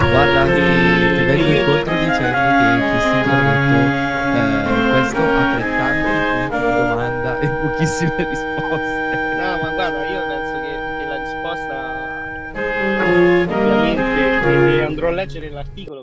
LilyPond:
<<
  \new Staff \with { instrumentName = "clarinet" } { \time 4/4 \tempo 4 = 129 cis''4 c''2 cis''4 | dis''8 f''16 fis''16 f''4 dis''4 f''4~ | f''2. g''4 | gis''2 f''4 g''4~ |
g''1~ | g''1~ | g''2. c''4 | cis''4 dis''4 c''4 ais'4 | }
  \new Staff \with { instrumentName = "oboe" } { \time 4/4 ais'4 a'2 ais'4 | gis'1~ | gis'2 c''4 ais'4 | gis'4 c''4 ais'2~ |
ais'1~ | ais'1~ | ais'2. gis'4~ | gis'4 ais'4 gis'2 | }
  \new Staff \with { instrumentName = "viola" } { \time 4/4 f'1 | dis'4 cis'4. c'8 cis'4~ | cis'2 c'4 cis'4 | dis'2 d'4 dis'4~ |
dis'1~ | dis'1~ | dis'1 | f'4 ais4 c'4 f'4 | }
  \new Staff \with { instrumentName = "double bass" } { \time 4/4 ais4 f2 ais4 | c'4 cis'4 gis4 cis4~ | cis4 cis'4 a4 ais4 | c'4 gis4 ais4 dis4~ |
dis1~ | dis1~ | dis2. gis8 g8 | f4 g4 gis4 cis4 | }
>>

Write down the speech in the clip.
Guarda, ti, ti, vengo incontro di... dicendo che Kissinger ha detto eh, questo apre tanti punti di domanda e pochissime risposte. No, ma guarda, io penso che, che la risposta ovviamente, e, e, andrò a leggere l'articolo